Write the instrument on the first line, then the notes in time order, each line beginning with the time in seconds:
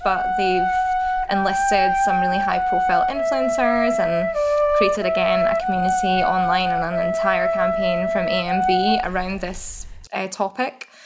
flute
0.00 F#5
1.26 G5
2.49 F#5
3.12 E5
4.34 D5
4.99 E5
5.60 F#5
6.89 E5
8.43 F#5